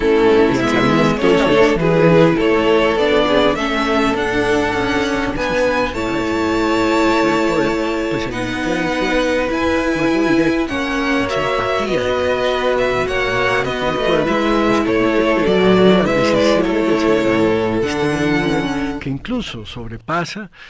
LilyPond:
<<
  \new Staff \with { instrumentName = "violin" } { \time 4/4 \tempo 4 = 101 a'4 e''4 cis''4 b'4 | cis''4 d''4 e''4 fis''4~ | fis''4 gis''4 a''2~ | a''2 fis''2 |
gis''2 fis''4 e''4 | dis''4. e''8 fis''4 dis''4 | e''4 cis''4 d''4 e''8 d''8 | cis''2 fis''2 | }
  \new Staff \with { instrumentName = "violin" } { \time 4/4 e'2 a'4 gis'4 | a'4. gis'8 a'2~ | a'4 b'4 cis''2~ | cis''2 b'2~ |
b'2 cis''2 | b'2 cis''4 b'4~ | b'4 a'2 b'4 | a'1 | }
  \new Staff \with { instrumentName = "viola" } { \time 4/4 cis'4 b4 cis'8 d'8 e'4~ | e'4 d'4 cis'4 d'4~ | d'2 e'2~ | e'2 dis'2 |
e'2 cis'4 fis'4~ | fis'1 | e'2 fis'4 e'4~ | e'2 d'4 cis'4 | }
  \new Staff \with { instrumentName = "cello" } { \time 4/4 a4 gis4 a4 e4 | a4 b4 a4 d'4 | cis'4 b4 a2~ | a2 b2 |
e'2 ais2 | b2 ais4 b8 a8 | gis4 a4 fis4 gis4 | a4 a,4 d2 | }
>>